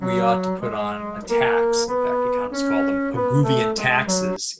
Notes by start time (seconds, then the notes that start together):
0.00 F#3
0.60 G#3
1.28 A#3
1.87 B3
2.51 C#4
3.14 B3
3.42 A3
3.77 G#3
4.06 F#3